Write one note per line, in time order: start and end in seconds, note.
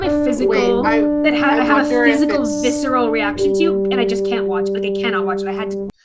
0.03 0.39 D4
0.39 0.81 G3
0.82 3.34 D4
3.36 5.88 G3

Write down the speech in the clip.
a wait, physical I that ha- I I have a physical visceral reaction to, and I just can't watch. Like I cannot watch it. I had to